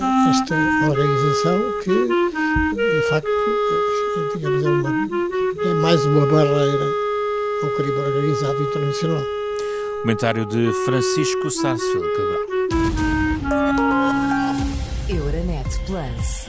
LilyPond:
\new Staff \with { instrumentName = "clarinet" } { \time 4/4 \tempo 4 = 130 c'4 dis'4 gis'2 | fis'8 f'8 dis'4 ais'4 gis'4~ | gis'4. fis'8 f'8 dis'8 f'8 fis'8 | gis'1~ |
gis'1~ | gis'2. fis'4~ | fis'4 e'8 fis'8 gis'4 fis'8 e'8 | dis'4 cis'2. | }